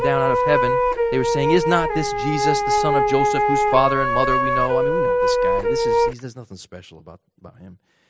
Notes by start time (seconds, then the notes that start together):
0.00 B4
0.95 A#4
1.89 G#4
3.73 C#5
4.67 B4
5.63 A#4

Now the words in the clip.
down out of heaven. They were saying, Is not this Jesus, the son of Joseph, whose father and mother we know? I mean, we know this guy. This is, he's, there's nothing special about, about him.